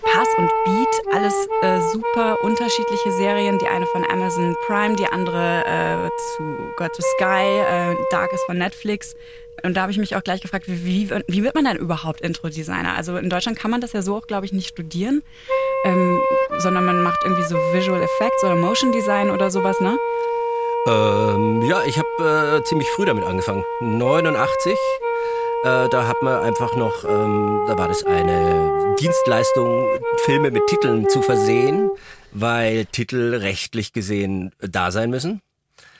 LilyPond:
\new Staff \with { instrumentName = "saxophone" } { \time 4/4 \tempo 4 = 60 a'4 g'8 a'8 ais'2~ | ais'2. c''4~ | c''8 ais'2.~ ais'8~ | ais'2.~ ais'8 c''8~ |
c''8 d''4 c''2 ais'8~ | ais'1 | c''4 ais'2 gis'4 | g'4 c''4 ais'8 gis'8 g'4 | }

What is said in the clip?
Pass und Beat. Alles äh, super unterschiedliche Serien. Die eine von Amazon Prime, die andere äh, zu God to Sky, äh, Dark ist von Netflix. Und da habe ich mich auch gleich gefragt, wie, wie wird man denn überhaupt Intro-Designer? Also in Deutschland kann man das ja so auch, glaube ich, nicht studieren, ähm, sondern man macht irgendwie so Visual Effects oder Motion Design oder sowas, ne? Ähm, ja, ich habe äh, ziemlich früh damit angefangen. 89 äh, da hat man einfach noch, ähm, da war das eine Dienstleistung, Filme mit Titeln zu versehen, weil Titel rechtlich gesehen da sein müssen.